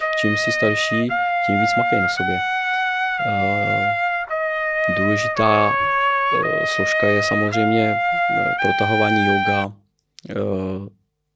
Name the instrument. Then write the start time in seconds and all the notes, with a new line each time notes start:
trumpet
0.00 D#5
1.09 F5
2.16 F#5
3.19 F5
4.29 D#5
5.35 C#5
6.42 D#5
7.51 F5
8.58 G5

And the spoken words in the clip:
Čím jsi starší, tím víc makej na sobě. Uh, důležitá uh, složka je samozřejmě eh, protahování yoga, uh,